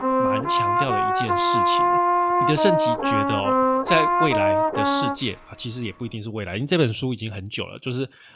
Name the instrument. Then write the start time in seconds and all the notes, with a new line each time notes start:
trombone
0.00 C4
0.44 F4
0.87 F#4
1.28 F4
2.55 D#4
3.01 C#4
3.42 C4
3.87 F4
4.30 D#4
4.74 C#4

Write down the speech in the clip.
蛮强调的一件事情了。彼得圣吉觉得哦，在未来的世界啊，其实也不一定是未来，因为这本书已经很久了，就是